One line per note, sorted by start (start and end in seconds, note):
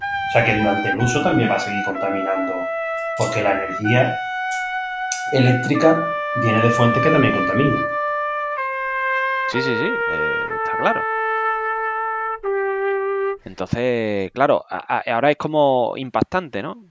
0.00 0.95 G5
0.98 1.94 F#5
1.94 3.83 E5
3.83 5.74 F#5
5.74 8.57 D5
8.57 9.52 C5
9.54 10.49 A#4
10.49 12.39 A4
12.43 13.38 G4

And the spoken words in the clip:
O sea que durante el uso también va a seguir contaminando, porque la energía eléctrica viene de fuentes que también contaminan. Sí, sí, sí, eh, está claro. Entonces, claro, a, a, ahora es como impactante, ¿no?